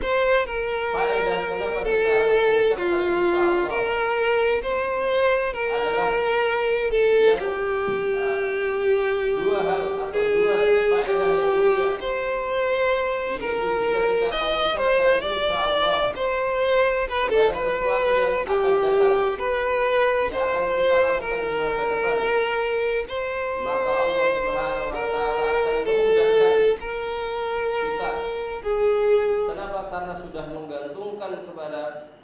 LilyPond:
\new Staff \with { instrumentName = "violin" } { \time 4/4 \tempo 4 = 65 c''8 ais'4. a'4 f'4 | ais'4 c''4 ais'4. a'8 | g'2. gis'4 | g'4 c''4. ais'4 dis''8 |
c''8 d''4 c''4 b'16 a'16 b'4 | g'4 b'4 c''4 ais'4~ | ais'4 c''2 ais'4 | a'4 ais'2 gis'4 | }